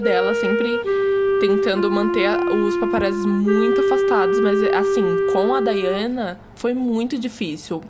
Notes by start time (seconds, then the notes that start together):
0.00 A#4
0.84 G4
1.72 F4
3.44 G4